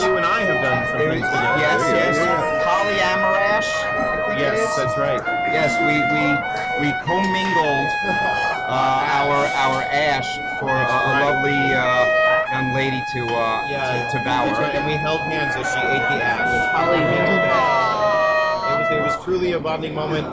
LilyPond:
\new Staff \with { instrumentName = "trumpet" } { \time 4/4 \tempo 4 = 100 dis''2 fis''4 e''4 | dis''1~ | dis''8. f''2 fis''4 ais''16~ | ais''8. gis''4. fis''4.~ fis''16~ |
fis''4.~ fis''16 gis''4 fis''4 dis''16~ | dis''8. gis''2.~ gis''16~ | gis''2 fis''4 gis''16 fis''8. | e''2 dis''4 e''4 | }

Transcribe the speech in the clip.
time you and I have done some things together. yes, Yeah, yes. yeah, Polyamarash, I think Yes, is. that's right. Yes, we we we commingled uh, our our ash for a, a lovely uh, young lady to uh, Yeah, to, to vour. That's right. And we held hands as she ate the ash. Holly It was it was truly a bonding moment.